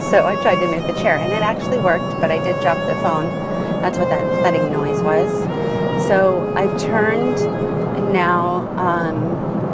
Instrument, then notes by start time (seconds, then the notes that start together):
violin
0.00 C#5
0.79 D#5
1.60 C#5
3.92 C5
4.70 G#4
5.48 A#4
6.23 G#4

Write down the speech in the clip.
So I tried to move the chair, and it actually worked, but I did drop the phone. That's what that thudding noise was. So I've turned now. Um,